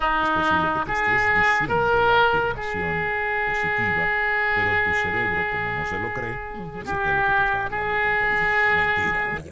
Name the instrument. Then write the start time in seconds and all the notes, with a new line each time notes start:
oboe
0.00 D#4
0.87 G#4
1.68 A#4
2.56 G#4
6.85 G4
7.70 G#4